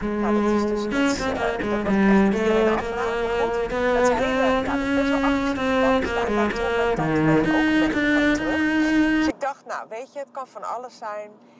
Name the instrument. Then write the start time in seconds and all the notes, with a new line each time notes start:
cello
0.01 G#3
0.91 C#4
1.19 C4
1.36 A#3
1.62 G#3
1.88 G3
2.32 A3
2.79 A#3
3.70 B3
4.18 C4
4.66 C#4
5.56 C4
6.04 A#3
6.27 G#3
6.51 A#3
6.97 D#3
7.44 D#4
7.93 D4
8.38 D#4